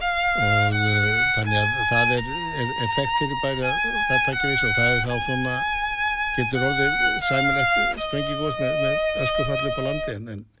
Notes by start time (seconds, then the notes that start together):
0.00 F5
0.71 F#5
1.46 G#5
2.17 A#5
3.61 G#5
4.32 F#5
5.08 G#5
6.54 F#5
7.21 F5
7.97 D#5